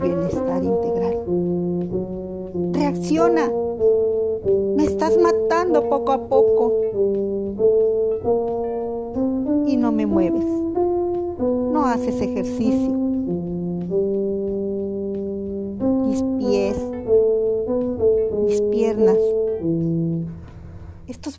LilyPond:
\new Staff \with { instrumentName = "tuba" } { \time 4/4 \tempo 4 = 95 cis'8 c'8 ais4 f4 fis4 | f4 ais4 a4 g4 | a4 ais4 a4 g4 | a4 ais4. c'8 d'4 |
e'4 f'4 b2 | c'4 f4 g2~ | g4 c'4 b4 a4 | b8 a8 gis4 a4 e4 | }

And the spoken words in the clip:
bienestar integral. Reacciona. Me estás matando poco a poco. Y no me mueves no haces ejercicio. Mis pies, mis piernas, estos